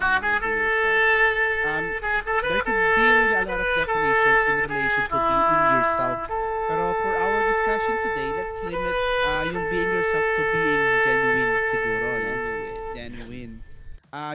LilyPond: \new Staff \with { instrumentName = "oboe" } { \time 4/4 \tempo 4 = 148 fis'8 gis'8 a'2.~ | a'4 gis'8 a'8 b'8 a'4.~ | a'8 b'4 a'2 gis'8~ | gis'8 e'2. a'8~ |
a'1~ | a'4. b'2 a'8~ | a'1~ | a'1 | }